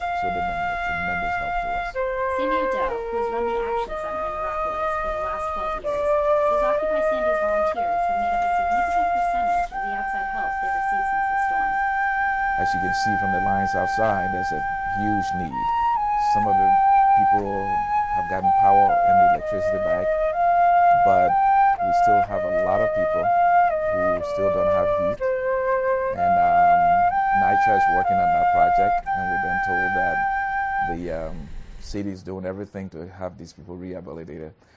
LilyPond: \new Staff \with { instrumentName = "flute" } { \time 4/4 \tempo 4 = 62 f''2 c''4 ais'4 | dis''2 d''4 dis''4 | f''2 g''2~ | g''1 |
ais''8 gis''8 g''4 gis''4 g''8 f''8 | dis''4 f''4 g''8 f''8 dis''4 | f''8 dis''8 d''4 c''4 f''4 | g''4 f''4 g''2 | }